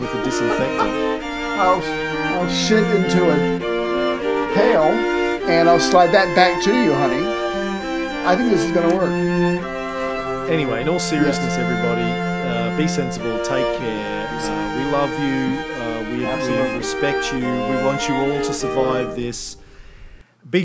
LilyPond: <<
  \new Staff \with { instrumentName = "violin" } { \time 4/4 \tempo 4 = 100 dis''2 f''4 g''4 | f''2 d''4 ais'4 | f''4 g''4 a''2 | g''2. a''4 |
e''4. f''2~ f''8~ | f''2 d''4 g''4~ | g''2. gis''4 | g''4 f''2 dis''4 | }
  \new Staff \with { instrumentName = "violin" } { \time 4/4 ais'4. a'8 ais'2~ | ais'4 a'4 f'4 g'8 a'8 | ais'4 g'4 c''4 d''4~ | d''4 c''2.~ |
c''1~ | c''2 ais'2~ | ais'2. c''4 | g'4 c''4 ais'8 gis'8 g'4 | }
  \new Staff \with { instrumentName = "viola" } { \time 4/4 g'8 f'8 dis'4 d'4 dis'8 d'8 | c'8 ais8 c'4 ais8 c'8 d'8 dis'8 | f'4 c'4 f'2~ | f'4 e'8 d'8 e'4 f'4 |
g'2 a'2~ | a'2 f'4 dis'4~ | dis'1~ | dis'2 d'4 ais4 | }
  \new Staff \with { instrumentName = "cello" } { \time 4/4 dis'8 d'8 c'4 ais4 dis4 | f2 ais4. c'8 | d'4 e'4 f'8 e'8 d'8 c'8 | ais8 g8 c'8 ais8 a8 g8 f4 |
c'4 c4 f2~ | f2 ais4 dis4~ | dis2 dis'4 c'4 | ais4 gis4 ais4 dis4 | }
>>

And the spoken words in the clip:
with a disinfectant. I'll I'll shit into a pail and I'll slide that back to you, honey. I think this is gonna work. Anyway, in all seriousness, everybody, uh, be sensible, take care. uh, we love you. Uh, we, we respect you. We want you all to survive this. Be